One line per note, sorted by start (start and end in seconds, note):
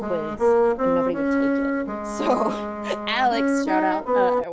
0.00 0.37 G#3
0.38 0.75 A#3
0.77 1.12 C4
1.12 1.85 C#4
1.86 3.30 G#3
3.30 3.65 C#4
3.65 4.02 D#4
4.05 4.41 B3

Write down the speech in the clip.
quiz and nobody would take it. So alex shout out uh, at